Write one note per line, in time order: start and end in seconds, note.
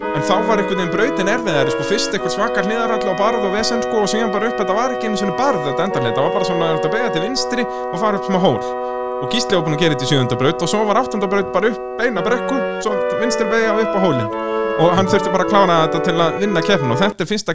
0.00 0.36 G#3
0.00 0.71 D#4
0.00 1.42 G#4
0.00 1.43 B4
0.36 0.72 F#3
0.71 1.43 E3
0.71 2.14 E4
1.43 1.78 D#3
1.43 2.16 A#4
1.43 2.14 C#5
1.78 2.14 C#3
2.14 5.18 B2
2.14 13.57 F#4
2.14 5.90 B4
2.14 5.89 D#5
5.20 5.88 B3
5.88 7.31 A#3
5.88 7.32 C#5
7.32 12.13 B3
7.32 12.12 B4
7.32 12.14 D#5
12.12 12.84 F#3
12.12 12.84 A#4
12.12 12.86 C#5
12.84 13.18 B3
12.84 14.29 B4
12.84 13.58 D5
13.18 13.54 A3
13.57 14.29 G#3
13.57 15.00 E4
13.57 14.29 E5
14.29 14.63 A3
14.29 16.42 A4
14.29 15.00 C#5
14.63 14.99 G#3
15.00 15.37 F#3
15.00 15.37 D4
15.00 15.36 D5
15.36 15.71 E3
15.36 15.69 E4
15.36 15.72 C#5
15.69 16.40 D3
15.69 16.41 F#4
15.69 17.12 B4
16.40 17.12 E3
16.40 16.77 E4
16.40 17.12 G#4
16.77 17.12 D4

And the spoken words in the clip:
En þá var einhvern veginn brautin erfiðari sko, fyrst eitthvað svakar hliðarhalli og barð og vesen sko, og síðan bara upp, þetta var ekki einu svona barð þetta endalið, þetta var bara svona að beða til vinstri og fara upp smá hól og Gísli var búin að gera þetta í sjöunda braut og svo var áttunda braut bara upp beina brekku svo vinstri beigja og upp á hólinn. Og hann þurfti bara að klára þetta til að vinna keppnin og þetta er fyrsta